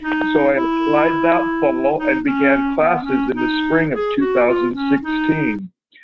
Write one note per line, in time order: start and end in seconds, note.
0.00 0.53 D#4
0.53 1.93 E4
1.96 2.23 D#4
2.23 2.79 C#4
2.79 3.02 B3
3.02 3.30 C#4
3.33 3.89 D#4
3.92 4.18 G#4
4.18 4.46 F#4
4.46 4.72 F4
4.72 5.00 C#4
5.01 5.57 D#4